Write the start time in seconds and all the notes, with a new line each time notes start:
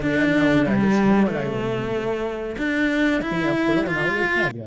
0.01 D4
0.66 G3
1.26 A3
2.58 D4
3.21 E4
3.87 F4